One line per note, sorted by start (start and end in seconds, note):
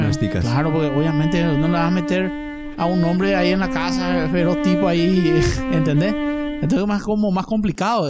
0.00 0.39 D#4
0.42 2.77 D4
2.77 3.17 D#4
3.20 3.60 D4
3.60 4.37 C4
4.37 4.96 D4
4.97 5.14 D#4
5.14 5.53 F4
5.54 5.93 C4
5.94 6.73 D4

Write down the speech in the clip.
domésticas. Claro, porque obviamente no le vas a meter a un hombre ahí en la casa, feroz tipo ahí, ¿entendés? Entonces es más como más complicado